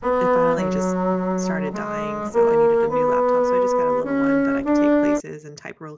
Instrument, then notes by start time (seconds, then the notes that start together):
bassoon
0.02 B3
0.56 F#3
1.72 G#3
2.33 A#3
2.89 B3
4.03 C#4
4.64 D4